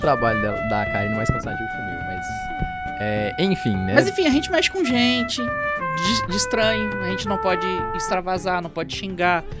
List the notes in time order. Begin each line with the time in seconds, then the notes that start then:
0.00 D5
0.49 E5
1.45 F#5
4.83 E5
5.37 D5
5.80 C5
6.30 B4
7.25 A4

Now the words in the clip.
trabalho dela, da Karine é mais cansativo que o meu, mas. é, enfim, né? Mas enfim, a gente mexe com gente de, de estranho, a gente não pode extravasar, não pode xingar,